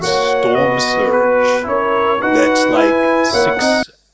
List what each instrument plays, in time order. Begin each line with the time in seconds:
0.00 tuba A#3, trombone F#4, horn C#5, trumpet F#5
0.53 tuba B3, horn B4, trumpet D#5
1.11 trumpet B4
1.62 tuba C#4, trombone E4, horn A#4, trumpet C#5
2.20 tuba D#4, trombone F#4, horn B4, trumpet F#5
2.74 trombone E4, tuba E4, trumpet G#5
3.30 tuba A#3, horn C#5, trumpet F#5
3.58 tuba C4, trombone D#4, horn D#5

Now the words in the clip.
storm surge that's like six,